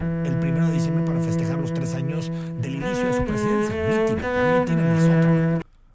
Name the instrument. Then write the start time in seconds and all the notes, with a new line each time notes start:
cello
0.00 E3
2.80 B3
3.26 G#3
3.70 A3
4.22 B3
4.67 E3